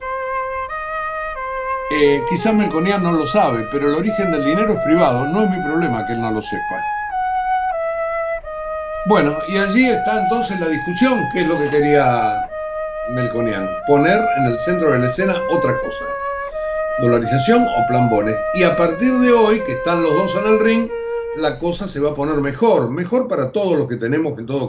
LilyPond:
\new Staff \with { instrumentName = "flute" } { \time 4/4 \tempo 4 = 89 c''4 dis''4 c''4 ais'8 gis'8 | dis''2 e''8 dis''8 e''8 fis''8~ | fis''4. gis''4 fis''4 e''8~ | e''8 dis''2 fis''4 gis''8~ |
gis''4. fis''4 dis''4.~ | dis''8 f''4 dis''4 c''4 cis''8~ | cis''8 dis''4 f''4. dis''4 | cis''4 c''2 ais'4 | }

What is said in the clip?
Eh, quizás Melconian no lo sabe, pero el origen del dinero es privado. No es mi problema que él no lo sepa. Bueno, y allí está entonces la discusión, que es lo que quería Melconian, poner en el centro de la escena otra cosa, dolarización o plan bones. Y a partir de hoy, que están los dos en el ring, la cosa se va a poner mejor, mejor para todos los que tenemos en todo